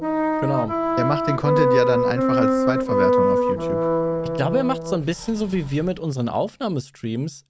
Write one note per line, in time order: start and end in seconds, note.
0.00 0.67 D#4
0.67 1.38 E4
1.42 2.13 B3
2.14 2.85 C4
2.85 3.55 B3
3.55 4.98 E3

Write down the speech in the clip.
Genau. Der macht den Content ja dann einfach als Zweitverwertung auf YouTube. Ich glaube, er macht so ein bisschen so wie wir mit unseren Aufnahmestreams.